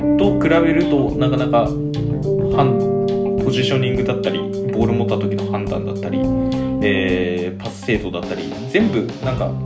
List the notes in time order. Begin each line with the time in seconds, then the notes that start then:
0.00 D4
1.11 D3
2.23 G3
6.10 C4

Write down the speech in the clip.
と比べるとなかなかポジショニングだったりボール持った時の判断だったり、えー、パス精度だったり全部なんか